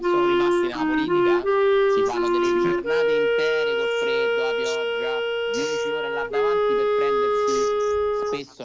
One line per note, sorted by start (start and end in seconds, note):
0.00 0.70 F4
0.74 1.06 D#4
1.06 1.41 F4
1.42 2.12 G4
2.12 2.82 F4
2.83 6.30 A#4
6.30 8.39 G#4